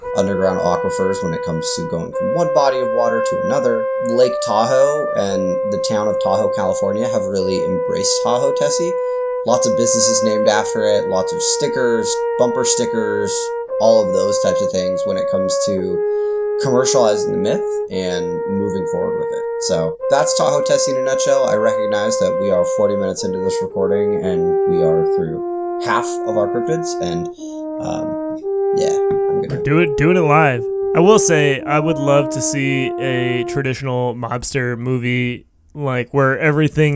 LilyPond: \new Staff \with { instrumentName = "horn" } { \time 4/4 \tempo 4 = 57 b'2 c''2 | d''4 c''2 b'4~ | b'4 c''4 ais'2~ | ais'4 c''4 cis''4 gis'4~ |
gis'4 ais'2 c''4~ | c''2 ais'8 gis'8 g'4 | f'2 dis'4 g'4 | gis'4 g'4 dis'4 f'4 | }